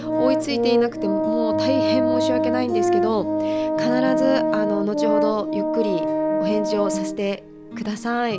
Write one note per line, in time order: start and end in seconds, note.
0.00 0.45 D#4
0.47 0.91 A#3
0.91 2.67 D#4
2.67 3.12 F4
3.13 4.91 D#4
4.91 5.35 D4
5.38 7.17 D#4